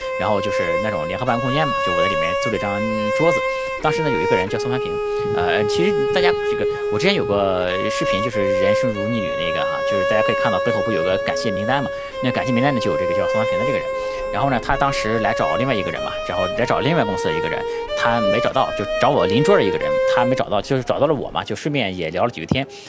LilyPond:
\new Staff \with { instrumentName = "violin" } { \time 4/4 \tempo 4 = 94 c''2 cis''2 | c''2 ais'4 gis'4~ | gis'1 | cis''4 c''4 cis''2~ |
cis''2. c''4~ | c''2. cis''4~ | cis''4 dis''4 ais'2 | d''4 dis''4 ais'4 c''4 | }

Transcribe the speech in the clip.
然后就是那种联合办公空间嘛，就我在里面租了张桌子。当时呢，有一个人叫宋凡平，呃，其实大家这个我之前有个视频，就是人生如逆旅那个哈，就是大家可以看到背后不有个感谢名单嘛？那感谢名单呢就有这个叫宋凡平的这个人。然后呢，他当时来找另外一个人嘛，然后来找另外公司的一个人，他没找到，就找我邻桌的一个人，他没找到，就是找到了我嘛，就顺便也聊了几个天，